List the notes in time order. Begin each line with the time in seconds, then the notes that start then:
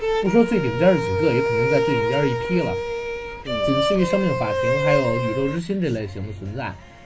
0.00 A4
0.25 A#4
3.46 D5
3.98 C5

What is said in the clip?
不说最顶尖儿几个，也肯定在最顶尖儿一批了。嗯仅次于生命法庭还有宇宙之心这类型的存在，